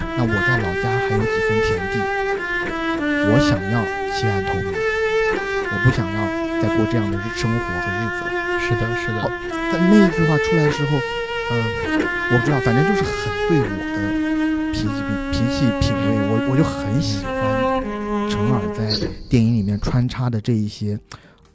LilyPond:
\new Staff \with { instrumentName = "cello" } { \time 4/4 \tempo 4 = 101 e'8 f'8 g'4 a'4 g'4 | f'8 e'8 d'4 g'2 | a'4 g'8 f'8 e'2 | f'1 |
e'4 a'4 ais'2 | dis'16 f'8. g'4 gis'4 dis'4~ | dis'4 cis'2.~ | cis'4 c'4 gis2 | }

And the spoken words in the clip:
那我在老家还有几分田地，我想要弃暗投明，我不想要再过这样的日生活和日子了。”是的，是的。但那一句话出来的时候，嗯，我不知道，反正就是很对我的脾气脾脾气品味，我我就很喜欢。陈耳在电影里面穿插的这一些